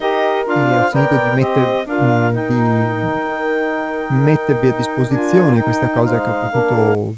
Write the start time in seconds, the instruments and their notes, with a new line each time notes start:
0.00 bassoon D#4, saxophone G4, horn A#4, clarinet D#5
0.44 bassoon D4, saxophone F4, clarinet F5
0.68 horn C5
0.90 bassoon B3, saxophone A#4, horn D5, clarinet G5
1.37 bassoon C4, saxophone G4, horn C5, clarinet D#5
1.86 bassoon D4, saxophone F4, horn A#4, clarinet F5
2.31 saxophone D#4, bassoon D#4, clarinet G5
3.27 bassoon D#3
4.65 bassoon D#4
5.09 bassoon D4, saxophone F4, clarinet G#5
5.55 bassoon D#4, saxophone D#4, clarinet G5
6.04 bassoon G#3, horn C5, clarinet F5
6.51 bassoon A#3, saxophone D4, horn A#4
6.72 horn G#4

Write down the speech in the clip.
e ho sentito di, metter, di mettervi a disposizione questa cosa che ho potuto